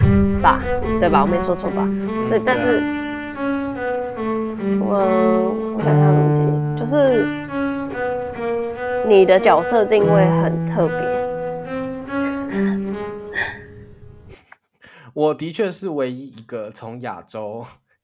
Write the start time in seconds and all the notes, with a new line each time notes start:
0.01 G3
0.40 C4
0.61 B3
0.84 A3
1.06 G3
1.28 F#3
1.69 G3
2.06 A3
2.52 D4
3.35 C#4
3.75 B3
4.16 A3
4.58 G3
5.01 A3
5.81 D3
7.10 D4
7.48 C#4
7.92 B3
8.35 A#3
8.76 B3
9.36 A#3
9.57 B3
10.02 E3
10.84 B3
11.65 C4
12.07 C#4
12.50 G3
12.92 G#3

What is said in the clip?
吧，对吧？我没说错吧？所以但是，我我想一下怎么解，就是你的角色定位很特别，我的确是唯一一个从亚洲